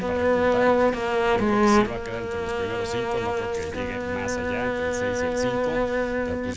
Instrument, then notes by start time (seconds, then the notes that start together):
cello
0.00 B3
0.93 A#3
1.39 G#3
1.85 A#3
3.73 B3